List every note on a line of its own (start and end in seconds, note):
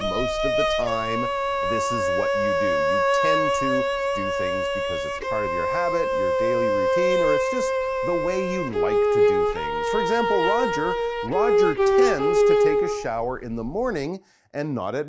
0.00 0.86 D#5
0.86 5.21 C#5
5.22 8.70 C5
8.73 9.55 G#4
9.55 11.29 A#4
11.32 11.75 G#4
11.76 12.18 G4
12.18 13.05 G#4